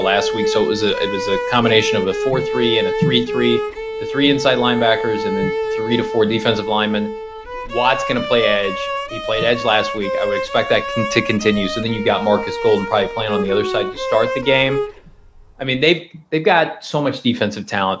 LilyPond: \new Staff \with { instrumentName = "violin" } { \time 4/4 \tempo 4 = 129 a'2 b'4. a'8~ | a'8 gis'8 a'2 gis'4 | a'1~ | a'1 |
b'8 cis''4 d''4 cis''4 dis''8~ | dis''8 cis''4 c''4 cis''4.~ | cis''8 dis''4 ais'2~ ais'8~ | ais'8 gis'8 fis'4 c''4 ais'8 gis'8 | }